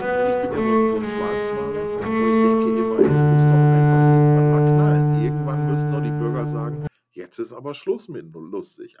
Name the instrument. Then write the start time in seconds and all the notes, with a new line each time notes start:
double bass
0.00 B3
0.55 A3
1.02 G#3
2.04 A3
3.06 D3